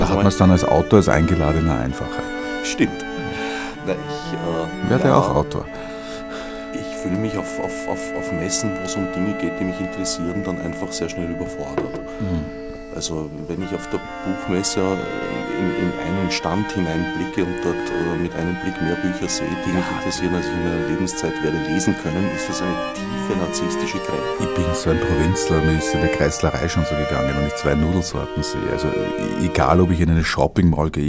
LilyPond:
<<
  \new Staff \with { instrumentName = "violin" } { \time 4/4 \tempo 4 = 64 d''4 e''4 fis''4 g''4 | fis''2 e''2~ | e''1~ | e''2~ e''8 f''4.~ |
f''4. g''4 gis''4 g''8~ | g''8 gis''2 g''4 gis''8~ | gis''8 ais''2 gis''8 g''4 | f''2 dis''2 | }
  \new Staff \with { instrumentName = "violin" } { \time 4/4 a'1~ | a'1~ | a'1~ | a'2.~ a'8 ais'8~ |
ais'1~ | ais'8 c''4 ais'2 c''8 | d''8 dis''4 d''8 dis''8 ais'4 c''8 | d''2 ais'2 | }
  \new Staff \with { instrumentName = "viola" } { \time 4/4 fis'4 e'4 d'4 cis'4 | d'2 cis'2~ | cis'1~ | cis'2~ cis'8 d'4. |
dis'8 f'8 d'8 dis'4 f'4 dis'8~ | dis'4. f'4 dis'4.~ | dis'4 f'8 g'4 f'8 g'8 a'8 | ais'2 fis'2 | }
  \new Staff \with { instrumentName = "cello" } { \time 4/4 d'4 cis'4 b4 a4 | d8 e8 fis8 d8 a2~ | a1~ | a2~ a8 d'8 c'8 ais8 |
c'8 d'8 ais8 dis'4 d'4 dis'8 | d'8 c'4 d'4 dis'4 c'8~ | c'8 g8 gis8 ais8 c'8 d'8 dis'4 | ais2 dis'2 | }
>>